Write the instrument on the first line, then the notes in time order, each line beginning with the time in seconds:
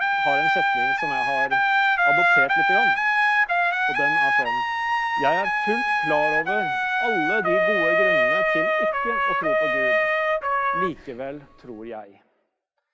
trumpet
0.00 G5
0.98 G#5
1.50 G5
1.97 F5
2.48 G5
2.95 G#5
3.48 F5
3.72 F#5
3.94 G#5
4.45 A#5
5.43 G#5
6.45 F#5
7.44 D#5
8.92 C#5
9.42 D#5
10.41 C#5